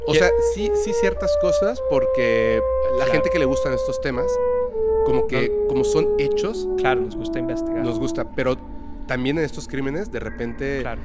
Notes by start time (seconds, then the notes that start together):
0.00 A#4
0.56 G#4
0.84 A#4
1.16 D5
1.75 C5
4.12 B4
4.71 A4
5.31 G#4
6.50 F#4
7.10 E4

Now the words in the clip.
O sea, sí, sí ciertas cosas porque la gente que le gustan estos temas, como que como son hechos. Claro, nos gusta investigar. Nos gusta, pero también en estos crímenes de repente